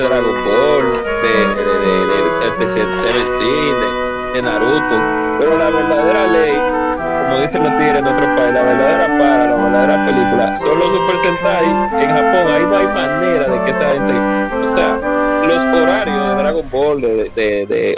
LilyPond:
<<
  \new Staff \with { instrumentName = "flute" } { \time 4/4 \tempo 4 = 116 dis''1 | cis''2 dis''2~ | dis''8 b'2 e''8 fis''4~ | fis''4. e''4 fis''4 g''8~ |
g''4. fis''4 g''4.~ | g''8 ais''4. a''4 f''4 | d''4 e''4 d''8 c''8 b'4 | c''4 d''4 e''4 d''4 | }
  \new Staff \with { instrumentName = "oboe" } { \time 4/4 b'2 cis''4 b'4~ | b'4 ais'4 b'2~ | b'8 fis'2 b'4 cis''8~ | cis''8 b'8 a'8 g'4 a'4 g'8~ |
g'8 a'2 b'4.~ | b'8 c''2~ c''8 a'4~ | a'8 g'4. a'4 g'4~ | g'8 fis'8 g'2. | }
  \new Staff \with { instrumentName = "clarinet" } { \time 4/4 fis'2 ais'4 gis'4~ | gis'4 fis'2.~ | fis'8 dis'2 e'4.~ | e'8 dis'4 b4 c'4 d'8~ |
d'8 a4 d'2~ d'8~ | d'8 g'4. f'4 c'4 | d'4 c'4 a4 d'4 | c'4 d'4 c'4 b4 | }
  \new Staff \with { instrumentName = "bassoon" } { \time 4/4 b,4 b8 ais8 gis8 g8 gis8 fis8 | e4 fis4 b,2~ | b,4. a4 gis4 a8~ | a8 b4 e4 a4 b8~ |
b8 cis'4 d'4 g4.~ | g8 e4. f8 g8 a4 | b4 c'4 fis4 g4 | a4 b4 c'4 g4 | }
>>